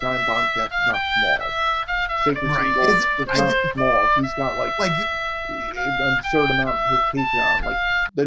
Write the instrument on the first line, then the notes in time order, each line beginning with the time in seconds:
oboe
0.00 E5
0.70 F5
0.93 G5
1.39 E5
1.87 F5
2.08 E5
2.34 D5
3.26 C5
3.76 D5
4.22 E5
5.75 F5
6.23 G5
6.66 E5
7.17 A5
7.62 F5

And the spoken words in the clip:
Giant Podcast is not small. Sacred Right. Symbol Is I not thi- small. He's got like Like an absurd amount of his Patreon. Like the